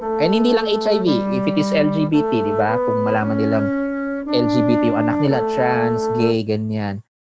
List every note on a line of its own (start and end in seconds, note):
0.00 1.05 A3
1.05 2.10 G3
2.11 2.64 A3
2.65 3.18 B3
3.20 4.25 C#4
4.25 5.29 D4
5.29 6.34 A3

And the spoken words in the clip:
and hindi lang HIV if it is LGBT di ba kung malaman nilang LGBT yung anak nila trans gay ganyan